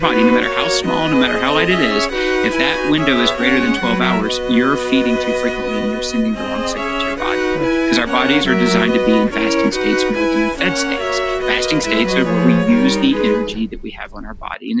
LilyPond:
<<
  \new Staff \with { instrumentName = "violin" } { \time 4/4 \tempo 4 = 142 b'4 cis''4 dis''2 | e''4 fis''4 gis''4 e''4 | fis''4. e''8 dis''2~ | dis''1 |
e''4 fis''4 gis''4 fis''4 | e''4 dis''4 cis''4 fis''4 | gis''4 fis''4 e''4 dis''4 | e''8 dis''8 cis''2 b'4 | }
  \new Staff \with { instrumentName = "violin" } { \time 4/4 fis'2 b'4 dis''4~ | dis''8 cis''8 b'2 cis''4~ | cis''4 b'8 ais'8 b'2~ | b'2. dis''4 |
cis''4 b'2 cis''4 | ais'4 b'4 ais'4 b'4~ | b'4 cis''2 b'4~ | b'2 ais'4 gis'4 | }
  \new Staff \with { instrumentName = "viola" } { \time 4/4 dis'4 fis'4. gis'4 a'8 | gis'4 fis'4 e'8 fis'8 gis'4 | cis'4 fis'2.~ | fis'2. gis'4~ |
gis'4 fis'4 e'4 cis'4 | fis'2 e'4 fis'4 | e'4 cis'4 fis'2 | e'8 fis'8 gis'4 dis'2 | }
  \new Staff \with { instrumentName = "cello" } { \time 4/4 b4 ais4 b4 c'4 | cis'4 dis'4 e'8 dis'8 cis'8 b8 | ais8 gis8 fis4 b2~ | b2. c'4 |
cis'4 dis'4 e'4 ais4 | fis4 b4 cis'4 dis'4 | e'4 ais2 b8 ais8 | gis8 fis8 f4 g4 gis4 | }
>>